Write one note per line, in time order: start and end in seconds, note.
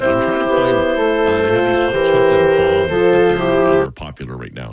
0.00 0.47 C4
0.00 1.46 E4
0.00 0.96 G4
0.00 3.86 C5
0.49 0.97 B3
0.96 1.92 A3
0.96 1.93 A4
1.46 1.91 F4
1.91 2.88 E3
1.91 2.88 G4
1.91 2.89 A#4
2.89 3.86 F3
2.89 3.36 F4
2.89 3.37 A4
3.36 3.85 E4
3.36 3.86 G4